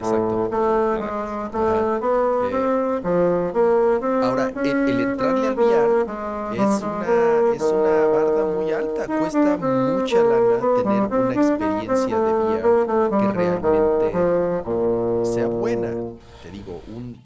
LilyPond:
\new Staff \with { instrumentName = "bassoon" } { \time 4/4 \tempo 4 = 119 a,4 a4 gis4 a4 | b4 c'4 f4 ais4 | c'4 cis'4~ cis'16 c'8. ais4 | gis4 g8 gis8 ais4 dis4~ |
dis2 dis'8 d'8 c'4 | ais4 b8 g8 c'8 d'8 dis'8 c'8 | a4 ais8 a8 g8 f8 dis4 | f4 ais,2. | }